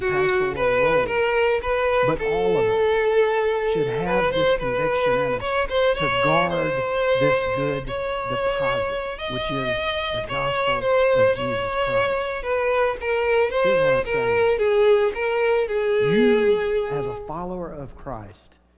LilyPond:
\new Staff \with { instrumentName = "violin" } { \time 4/4 \tempo 4 = 111 fis'4 b'4 ais'4 b'4 | a'2.~ a'8 b'8 | c''8 b'4. cis''8 c''8 cis''4 | c''2~ c''8 cis''4.~ |
cis''4 dis''2 cis''4 | c''4 cis''2 b'4 | ais'4 c''4 ais'4 gis'4 | ais'4 gis'2. | }